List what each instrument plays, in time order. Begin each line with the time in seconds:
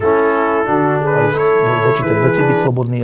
0.00 tuba A3, trombone C#4, horn E4, trumpet A4
0.65 tuba D3, trombone D4, horn F#4
1.00 horn G#4, trumpet B4
1.31 tuba A3, trombone E4, horn A4
1.37 trumpet C#5
2.01 tuba E3, horn G#4, trumpet B4
2.38 trombone D4